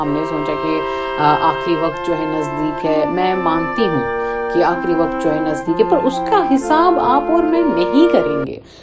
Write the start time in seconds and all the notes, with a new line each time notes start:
0.00 E4 G4 C5 A#5
1.88 F4 A5
2.38 E4
2.82 D4 D5
3.31 C4
3.75 A#3 G5
4.68 C4 E4 C5
5.64 F3 F4 A5
6.11 E4 G5
6.58 A3 F4 F5
7.52 A#3 A#4 D5